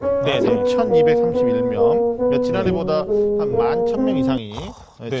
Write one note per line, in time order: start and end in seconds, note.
0.01 0.45 C#4
0.45 0.89 B3
0.89 1.33 A#3
1.33 1.76 B3
1.76 2.18 A#3
2.18 2.62 B3
2.65 3.07 F#3
3.07 3.51 G#3
3.52 3.96 A#3
3.96 4.38 C4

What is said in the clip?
네네. 3,231명. 그러니까 지난해보다 한 11,000명 이상이 예, 아, 네네.